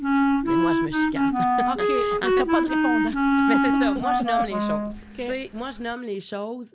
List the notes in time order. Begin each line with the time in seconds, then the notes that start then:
0.00 C#4
0.43 E4
0.89 D#4
1.11 C#4
1.30 B3
1.75 G#4
2.22 F#4
2.45 E4
2.65 D#4
3.11 C#4
3.99 B3
4.23 A#3
4.47 G#3